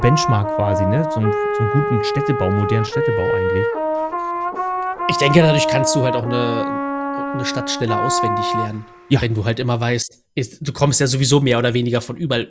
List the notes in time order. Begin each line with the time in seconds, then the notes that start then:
0.00 F4
0.41 D#4
1.22 G#4
2.91 A#4
3.74 D#4
4.11 F4
4.55 F#4
4.98 F4
5.39 D#4
6.23 C#4
7.87 F4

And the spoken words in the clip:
Benchmark quasi, ne? So einen guten Städtebau, modernen Städtebau eigentlich. Ich denke, dadurch kannst du halt auch eine, eine Stadt schneller auswendig lernen. Ja. Wenn du halt immer weißt, ist, du kommst ja sowieso mehr oder weniger von überall,